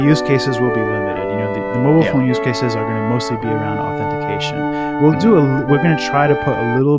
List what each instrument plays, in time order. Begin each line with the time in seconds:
0.00 tuba B3, trombone D4, flute F#4, trumpet D5
0.63 tuba A3
1.14 tuba G3, flute B4, trumpet E5
2.26 tuba A3, trombone C#4, flute A4
3.41 tuba D3, trombone D4, trumpet F#5
4.54 tuba D4
5.10 tuba C4
5.64 tuba B3, flute G4, trumpet G5
6.23 tuba A3, flute A4